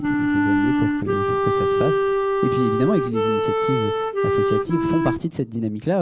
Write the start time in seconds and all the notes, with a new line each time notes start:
0.00 D4
1.04 G4
3.11 A4
4.13 G4
4.66 E4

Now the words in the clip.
des années pour que pour que ça se fasse. Et puis évidemment, les initiatives associatives font partie de cette dynamique-là.